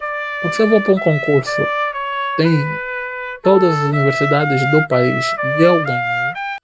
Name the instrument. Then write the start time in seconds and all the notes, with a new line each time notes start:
trumpet
0.00 D5
0.96 E5
1.45 D5
1.93 C#5
2.43 B4
3.44 A4
3.92 E5
4.39 F5
4.90 E5
5.37 D5
5.85 F5
6.34 G5